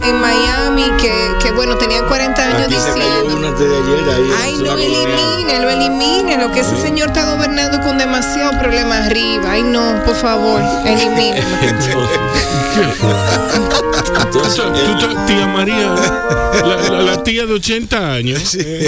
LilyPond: <<
  \new Staff \with { instrumentName = "flute" } { \time 4/4 \tempo 4 = 111 b'4 cis''2 dis''4 | e''4 dis''4 cis''2~ | cis''4 dis''4 f''4 fis''8 f''8 | dis''2 f''2~ |
f''4 cis''4 dis''4 f''4 | fis''4 gis''2 f''4 | dis''4 cis''4 c''4 ais'4~ | ais'4 c''4 d''2 | }
  \new Staff \with { instrumentName = "oboe" } { \time 4/4 fis'4. gis'8 ais'4 b'8 ais'8 | gis'4 fis'8 gis'8 ais'2~ | ais'4 b'2 ais'4~ | ais'4 gis'2.~ |
gis'1 | ais'4 gis'4 c''4 cis''4 | ais'4 f'8 ais'4 a'8 f'4 | g'4 f'2. | }
  \new Staff \with { instrumentName = "clarinet" } { \time 4/4 dis'4 cis'4 fis'2 | b8 cis'8 dis'8 e'8 fis'2~ | fis'2 gis'4 cis'4~ | cis'4 c'4 cis'2~ |
cis'4 f'4 dis'4 cis'4~ | cis'4 dis'4 gis'2 | ais8 c'8 cis'8 dis'8 f'4 d'4~ | d'4 c'4 ais4 c'4 | }
  \new Staff \with { instrumentName = "bassoon" } { \time 4/4 b4 ais4 fis4 b4 | gis8 ais8 b4 fis2~ | fis4 b4 gis8 f8 ais8 gis8 | fis4 gis4 cis2~ |
cis4 cis'4 c'4 b4 | ais4 c'4 gis4 cis'4 | g8 a8 ais4 f4 ais,4 | g4 a4 ais2 | }
>>